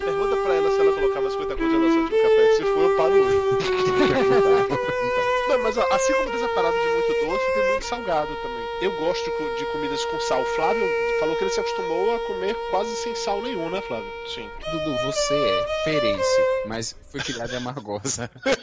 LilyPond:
\new Staff \with { instrumentName = "violin" } { \time 4/4 \tempo 4 = 115 g'2. e'4 | a'4 g'2 fis'4 | g'4 b'2 c''4 | ais'2 c''4 ais'4~ |
ais'1~ | ais'1~ | ais'1 | dis''4 d''4 dis''8 d''8 c''4 | }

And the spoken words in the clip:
Pergunta pra ela se ela colocava 50 gotas de adoçante no café. Se for, eu paro hoje. Vou perguntar, vou perguntar. Não, mas ó, assim como tem essa parada de muito doce, tem muito salgado também. Eu gosto de, co- de comidas com sal. O Flávio falou que ele se acostumou a comer quase sem sal nenhum, né, Flávio? sim. Dudu, você é ferense, mas foi criado em Amargosa.